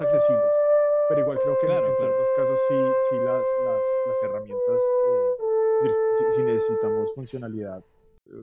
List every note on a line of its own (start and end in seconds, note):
0.00 1.34 D5
1.35 4.48 C5
4.49 5.39 B4
5.39 7.18 A4